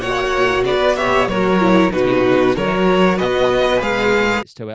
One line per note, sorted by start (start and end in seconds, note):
0.00 0.64 A#3
0.00 0.95 F#4
0.00 0.64 C#5
0.00 0.63 F#5
0.64 1.27 B3
0.64 0.96 B4
0.64 0.96 D5
0.95 1.27 G4
0.95 1.29 C#5
0.95 1.27 E5
1.27 1.90 F#3
1.27 1.60 F#4
1.27 1.92 A#4
1.27 1.91 C#5
1.60 1.91 E4
1.91 2.55 B2
1.91 2.54 D#4
1.91 2.55 F#4
1.91 2.55 B4
2.55 3.19 F#3
2.55 3.81 F#4
2.55 3.17 A#4
2.55 3.18 C#5
3.17 3.81 B3
3.17 4.43 B4
3.17 3.81 D#5
3.81 4.43 G#3
3.81 4.43 G#4
3.81 4.43 F5